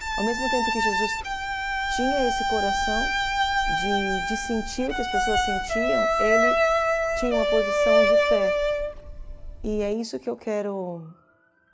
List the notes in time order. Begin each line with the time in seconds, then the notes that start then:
0.00 A5
1.24 G5
4.89 F#5
5.69 E5
7.30 D5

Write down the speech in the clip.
ao mesmo tempo que Jesus tinha esse coração, de, de sentir o que as pessoas sentiam, ele tinha uma posição de fé. E é isso que eu quero